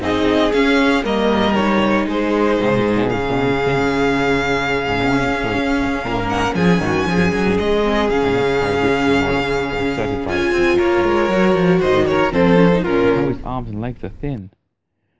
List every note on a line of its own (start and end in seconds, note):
0.00 0.51 C4
0.00 0.51 D#4
0.00 1.04 G#4
0.00 0.52 D#5
0.52 1.04 C#4
0.52 1.03 C#4
0.52 1.03 F5
1.03 2.06 G3
1.03 1.54 A#3
1.03 2.07 A#4
1.03 1.55 D#5
1.55 3.08 D#4
1.55 2.06 C#5
2.06 2.57 G#3
2.06 6.03 G#4
2.06 3.09 C5
2.61 3.07 G#2
3.07 4.99 C#3
3.07 7.82 C#4
3.07 6.28 F5
5.03 6.06 C#4
6.03 6.54 A#3
6.03 6.54 A#4
6.28 6.54 F#5
6.54 6.77 F3
6.54 6.81 G#4
6.54 7.57 G#5
6.77 7.03 D#3
6.84 7.09 F#4
7.06 7.32 F3
7.06 10.76 G#4
7.32 7.58 F#3
7.58 8.09 G#3
7.58 8.09 D#5
7.83 8.09 C4
8.09 10.27 C#3
8.09 10.28 C#4
8.09 10.27 F5
10.28 10.51 C#4
10.28 11.31 F4
10.28 10.78 G#5
10.51 10.77 C4
10.76 11.04 A#3
10.76 11.79 A#4
10.76 11.80 C#5
11.04 11.29 G#3
11.29 11.54 F#3
11.29 12.32 F#4
11.54 11.80 F3
11.79 12.32 D#3
11.79 12.04 C5
11.79 12.06 D#5
12.06 12.33 A#4
12.06 12.32 C#5
12.32 12.84 F3
12.32 12.56 C4
12.32 12.82 A4
12.32 12.84 C5
12.56 12.69 C#4
12.72 12.85 D#4
12.82 13.37 A#2
12.82 13.38 C#4
12.82 13.33 F4
12.82 13.35 A#4